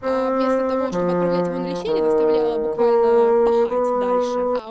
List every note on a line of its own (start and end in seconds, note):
0.02 0.91 C4
0.91 1.83 F3
1.85 2.76 D#3
2.76 3.68 A#3
3.68 4.59 B3